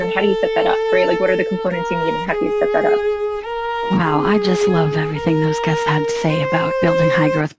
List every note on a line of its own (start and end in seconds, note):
0.00 1.69 A4
1.70 2.28 A#4
2.29 3.43 G#4
3.43 4.00 A#4
4.02 5.14 G#4
5.14 6.27 A#4
6.27 7.41 C5